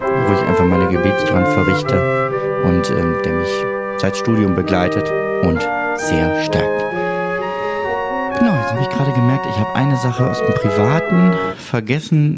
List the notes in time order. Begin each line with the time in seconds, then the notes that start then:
0.00 C4 E4 G4 C5
0.21 B3
0.46 A3 A4
0.67 G3 F4 B4
0.92 F3 G4 C5 G5
1.18 D#3
1.34 D3 F4 F5
1.62 B4
1.82 C3 G4 C5 E5
2.29 G3 B4 D5
4.59 D#3 A#4 D#5
5.08 G3
5.54 A#3 D4 F5
5.98 D#3 D#4 G5
6.46 G#3 C5 G#5
6.90 F3 G#4 C#5
7.37 F#3 A#5
7.60 G#3
7.83 A#3 F#4
8.09 C4
8.30 C#4 G#5
8.53 F4
8.74 F#3 F#4 A#5
10.16 B3 B4 D#5
10.37 A3
10.61 G#3 G#4 E5
11.07 F#3 C#4 A#4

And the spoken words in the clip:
wo ich einfach meine Gebete dran verrichte und ähm, der mich seit Studium begleitet und sehr stärkt. Genau, jetzt habe ich gerade gemerkt, ich habe eine Sache aus dem Privaten vergessen,